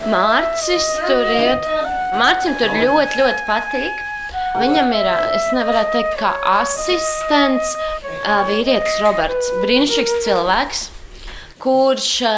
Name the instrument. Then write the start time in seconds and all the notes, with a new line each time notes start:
flute
0.00 E5
0.61 D#5
1.84 F#5
2.45 G#5
4.31 F#5
4.92 E5
5.54 D#5
6.16 C#5
6.76 D#5
8.02 C#5
8.64 D#5
9.27 B4
9.87 A#4